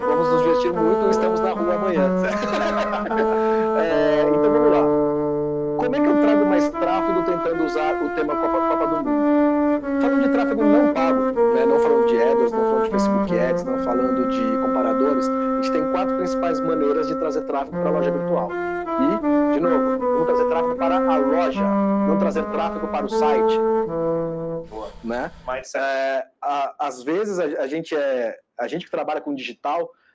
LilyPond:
\new Staff \with { instrumentName = "bassoon" } { \time 4/4 \tempo 4 = 78 b4 a4 gis8 fis8 gis4 | a4 d2~ d8. d'16~ | d'8. e'4 f'4 e'4 d'16~ | d'8. cis'4 d'8 c'8 ais4~ ais16~ |
ais16 a8 g8 f8 c'2~ c'16~ | c'2. f4 | f'8 e'8 d'8 c'8 b4 c'4 | g4 gis4 a4 e4 | }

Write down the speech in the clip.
Vamos nos divertir muito, estamos na rua amanhã. é... Então vamos lá. Como é que eu trago mais tráfego tentando usar o tema Copa, Copa do Mundo? Falando de tráfego não pago, né, não falando de AdWords, não falando de Facebook Ads, não falando de comparadores, a gente tem quatro principais maneiras de trazer tráfego para a loja virtual. E, de novo, como trazer tráfego para a loja, não trazer tráfego para o site. Boa. Né? É, a, às vezes a, a, gente é a gente que trabalha com digital,